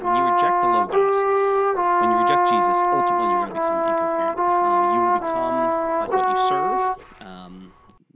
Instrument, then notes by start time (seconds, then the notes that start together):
trombone
0.00 F4
0.92 G4
1.75 F4
3.50 E4
4.36 F4
5.21 E4
6.11 F#4